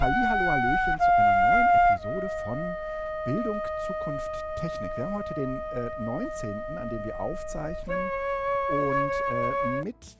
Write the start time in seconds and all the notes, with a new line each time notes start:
0.00 F#5
0.98 F5
1.96 D#5
7.87 C#5